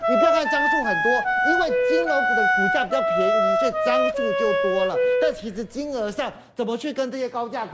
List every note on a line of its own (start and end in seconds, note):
0.00 0.41 E5
0.43 0.83 A5
0.83 1.24 G#5
1.24 1.65 F#5
1.66 2.04 B4
2.04 2.87 F#5
2.89 3.71 E5
3.71 4.12 D#5
4.13 4.92 C#5
4.92 5.33 B4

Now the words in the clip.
你不要看张数很多，因为金融股的股价比较便宜，所以张数就多了。但其实金额上怎么去跟这些高价股？